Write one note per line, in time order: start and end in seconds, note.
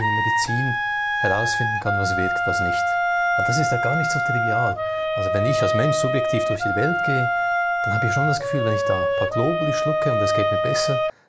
0.00 0.45 A#5
0.46 1.83 G#5
1.83 4.75 F5
4.75 6.57 D#5
6.59 8.39 F5
8.39 9.30 C#5
9.30 11.10 D#5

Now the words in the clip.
in der Medizin herausfinden kann, was wirkt, was nicht. Weil das ist ja gar nicht so trivial. Also wenn ich als Mensch subjektiv durch die Welt gehe, dann habe ich schon das Gefühl, wenn ich da ein paar Globuli schlucke und es geht mir besser,